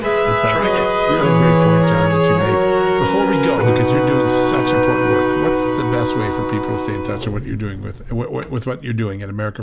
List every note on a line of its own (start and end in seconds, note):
0.00 0.60 G#3
0.00 2.41 G#4
0.00 1.80 B4
0.00 0.61 E5
0.60 1.20 F#3
0.60 1.21 D#5
1.21 2.39 E3
1.21 3.01 C#5
1.81 2.10 A#4
2.10 2.40 G#4
2.39 3.58 F#3
2.39 3.02 F#4
2.39 3.60 A#4
3.02 3.62 C#4
3.02 7.22 B4
3.61 7.21 B2
3.61 7.22 D#4
3.61 7.21 F#4